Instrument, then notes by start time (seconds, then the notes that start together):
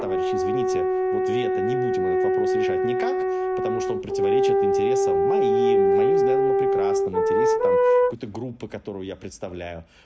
horn
0.00 F#4
4.08 G4
7.13 A4
7.59 B4